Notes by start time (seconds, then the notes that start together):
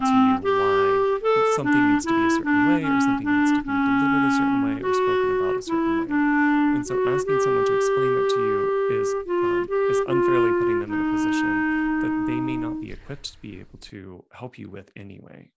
0.00 C4
0.42 G4
1.21 A4
1.61 D4
2.03 E4
2.42 D4
2.79 C#4
3.22 D4
3.64 C#4
4.80 F#4
5.66 E4
6.06 D4
6.85 F#4
7.24 G4
9.25 F4
9.67 G4
10.06 F4
10.85 D#4